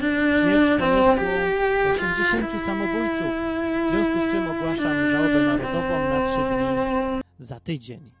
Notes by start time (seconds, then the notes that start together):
0.00 D4
0.79 C4
1.17 G4
1.98 F4
2.41 E4
4.78 D4
5.63 C4